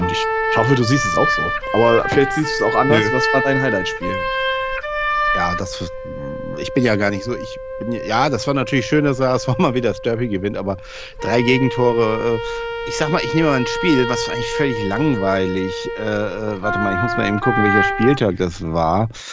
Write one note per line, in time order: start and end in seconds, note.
0.00 0.80 A4
0.80 1.60 D5
1.62 2.01 C5
2.01 2.41 G4
2.43 4.01 A4
4.01 4.81 C5
4.82 5.61 D5
5.61 11.19 C5
11.19 16.59 A#4
16.63 17.41 F4
17.41 18.21 G4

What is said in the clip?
Und ich, ich hoffe, du siehst es auch so. Aber vielleicht siehst du es auch anders. Nö. Was war dein Highlight-Spiel? Ja, das, ich bin ja gar nicht so, ich bin, ja, das war natürlich schön, dass er es mal wieder das Derby gewinnt, aber drei Gegentore, äh, ich sag mal, ich nehme mal ein Spiel, was eigentlich völlig langweilig, äh, äh, warte mal, ich muss mal eben gucken, welcher Spieltag das war,